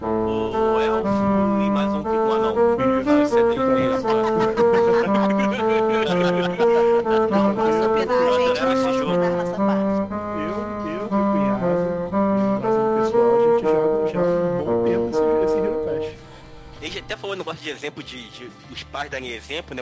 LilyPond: \new Staff \with { instrumentName = "bassoon" } { \time 4/4 \tempo 4 = 119 a,4 a4 g2 | a4 ais8 c'8 d'8 ais8 c'4 | a4 ais4 g4 a4 | f4 ais4 a8 g8 a4 |
b4 c'4 f4 g4 | gis2 g4 f4 | g4 a4 ais4 dis4 | f4 ais,4 dis2 | }